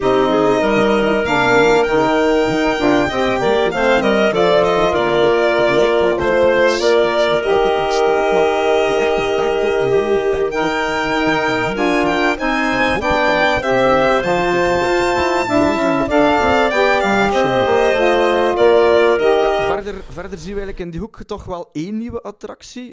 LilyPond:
<<
  \new Staff \with { instrumentName = "violin" } { \time 4/4 \tempo 4 = 97 dis''2 f''4 g''4~ | g''2 f''8 dis''8 d''8 dis''8 | d''2 c''4 d''4 | dis''1~ |
dis''4 g''2 gis''8 g''8 | gis''4 g''4 e''4 a''4~ | a''2 f''4 g''8 f''8 | dis''2 d''4 dis''4 | }
  \new Staff \with { instrumentName = "clarinet" } { \time 4/4 g'8 gis'8 ais'2.~ | ais'4 dis''8 d''8 c''8 ais'8 a'4 | ais'2 c''4 ais'4~ | ais'1 |
g'4 ais'2. | c''4 d''4 c''2~ | c''4 e''4 d''2 | c''2 ais'2 | }
  \new Staff \with { instrumentName = "saxophone" } { \time 4/4 dis'2 d'4 dis'4~ | dis'8 f'8 g'4 c'4 f'4~ | f'1 | g'1~ |
g'4 dis'2 f'4 | dis'4 d'4 g'4 f'4~ | f'4 e'4 a'4 g'4~ | g'4 f'2 g'4 | }
  \new Staff \with { instrumentName = "bassoon" } { \time 4/4 c'4 g4 ais4 dis4 | dis'8 d'8 c'8 ais8 a8 g8 f4 | ais2 a4 ais4 | dis1~ |
dis2 dis'4 d'4 | c'4 b4 c'4 f4 | f'8 e'8 d'8 cis'8 d'8 c'8 b8 g8 | c'8 ais8 a4 ais4 dis4 | }
>>